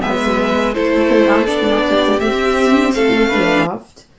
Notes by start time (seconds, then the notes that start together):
0.00 G#3 B3 B4 E5
0.73 A3 E4 A4 C5
1.46 B3 D4 D5
1.87 G4
2.19 C4 E5
2.94 A3 A4 F5
3.28 D4 B4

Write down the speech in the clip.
Also ich finde Rahmspinat tatsächlich ziemlich ekelhaft.